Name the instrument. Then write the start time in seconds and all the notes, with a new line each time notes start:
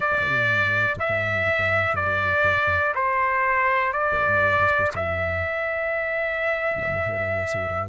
trumpet
0.00 D5
0.99 E5
1.95 D5
2.95 C5
3.93 D5
4.95 E5